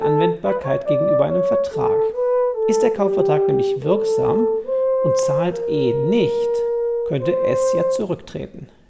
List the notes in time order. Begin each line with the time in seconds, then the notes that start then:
0.00 A4
0.44 B4
0.62 C#5
0.85 D5
1.28 C#5
1.71 A4
2.13 B4
2.54 A4
2.96 G4
3.82 A4
4.64 C5
5.50 A#4
7.19 C5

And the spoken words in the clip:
Anwendbarkeit gegenüber einem Vertrag. Ist der Kaufvertrag nämlich wirksam und zahlt E nicht, könnte S ja zurücktreten.